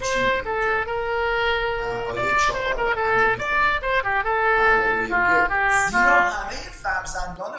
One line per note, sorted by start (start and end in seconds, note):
0.00 0.42 C5
0.45 0.86 A4
0.86 2.13 A#4
2.15 2.53 D5
2.53 2.74 C5
2.77 2.95 A#4
2.95 3.37 A4
3.38 3.80 D5
3.82 4.03 C5
4.03 4.23 G4
4.23 5.08 A4
5.09 5.49 F4
5.49 5.91 G4
5.91 6.34 F4